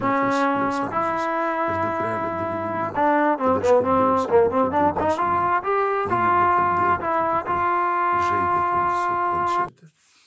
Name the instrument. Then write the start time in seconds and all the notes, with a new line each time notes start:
trombone
0.00 C#4
0.91 E4
2.95 D4
3.38 C4
3.61 B3
3.83 C4
4.29 A#3
4.50 C4
4.71 D4
4.99 D#4
5.17 F4
5.63 G4
6.09 F4
7.00 E4
7.46 F4